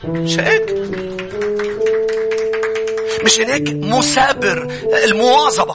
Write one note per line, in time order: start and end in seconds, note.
0.03 0.44 E3
0.44 0.66 A3
0.66 0.88 G3
0.89 1.31 F#3
1.31 1.75 G#3
1.76 3.52 A3
3.52 3.93 D3
3.93 4.13 D4
4.13 4.35 C#4
4.36 4.80 B3
4.82 5.69 A3